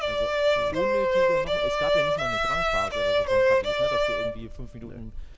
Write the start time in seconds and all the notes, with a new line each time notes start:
0.00 D5
0.74 C5
1.47 D5
2.17 E5
2.91 D5
3.27 C5
3.63 D5